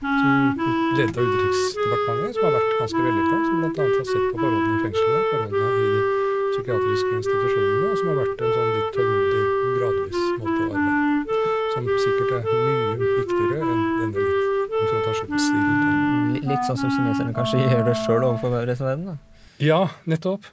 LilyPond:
\new Staff \with { instrumentName = "clarinet" } { \time 4/4 \tempo 4 = 104 cis'4 e'4 fis'4 gis'4 | a'4 e'4. g'8 fis'8 e'8~ | e'8 a'4 g'2 fis'8~ | fis'8 g'2 a'4 g'8~ |
g'4. f'8 e'8 d'4 a'8~ | a'8 g'4 a'4 g'8 f'8 e'8~ | e'8 g'4 a'4 d'4.~ | d'8 b8 cis'4 a2 | }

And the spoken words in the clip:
som ledet av Utenriksdepartementet, som har vært ganske vellykka. Som bl.a. har sett på forholdene i fengslene, forholdene i de psykiatriske institusjonene, og som har vært en sånn litt tålmodig, gradvis måte å arbeide på. Som sikkert er mye viktigere enn denne litt konfrontasjonsstilen. Litt sånn som kineserne kanskje gjør det sjøl overfor resten av verden? da. Ja, nettopp.